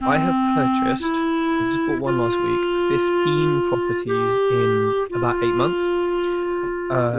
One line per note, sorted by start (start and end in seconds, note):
0.00 0.99 C4
0.99 2.01 E4
2.04 4.05 F4
4.05 5.07 G4
5.09 7.11 F4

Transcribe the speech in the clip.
I have purchased, I just bought one last week, 15 properties in about eight months. Uh,